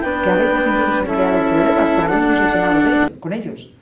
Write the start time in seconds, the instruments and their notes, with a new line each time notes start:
0.00 bassoon B3, cello D4, flute B4, clarinet G5
1.02 bassoon C#4, cello E4, flute A4, clarinet E5
2.07 bassoon D4, cello D4, clarinet F#5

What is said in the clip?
que a veces incluso se han creado problemas por habernos obsesionado de ello, con ellos,